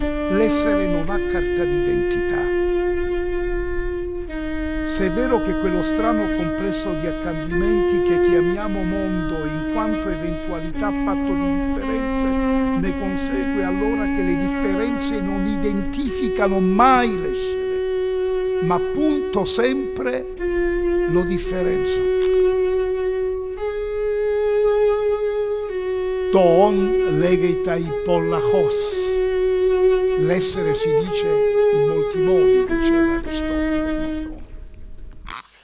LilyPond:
\new Staff \with { instrumentName = "viola" } { \time 4/4 \tempo 4 = 56 d'4 f'2. | dis'2. f'4 | dis'2 cis'4 c'4 | cis'2. fis'4~ |
fis'2. f'4 | fis'2 gis'2 | fis'2 gis'4 fis'4~ | fis'8 gis'16 a'16 gis'4 fis'8 e'8 dis'4 | }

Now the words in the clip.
L'essere non ha carta d'identità se è vero che quello strano complesso di accadimenti che chiamiamo mondo in quanto eventualità fatto di differenze, ne consegue allora che le differenze non identificano mai l'essere, ma appunto sempre lo differenzano. Ton legetai pollachos. L'essere si dice in molti modi, diceva Aristotele, no? Ton.